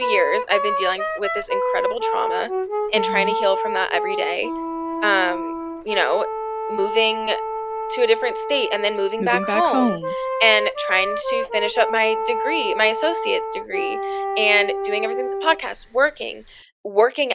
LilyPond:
\new Staff \with { instrumentName = "saxophone" } { \time 4/4 \tempo 4 = 123 b'4 cis''4 dis''8 e''8 b'4 | a'4 fis'8 gis'8 a'2 | gis'4 e'2. | a'1~ |
a'2. d''4~ | d''8 c''4. d''4 c''8 ais'8 | a'1 | g'1 | }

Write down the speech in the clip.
years i've been dealing with this incredible trauma and trying to Mhm. heal from that every day um you know moving to a different state and then moving, Moving back, back home, home. and trying to finish up my degree, my associate's degree, and doing everything with the podcast, working, working